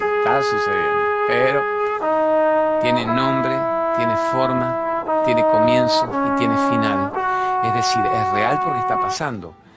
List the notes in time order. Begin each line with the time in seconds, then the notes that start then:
0.00 G#4
2.01 D#4
3.06 E4
5.06 D#4
6.11 C#4
7.14 F#4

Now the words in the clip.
está sucediendo. Pero tiene nombre, tiene forma, tiene comienzo y tiene final. Es decir, es real porque está pasando,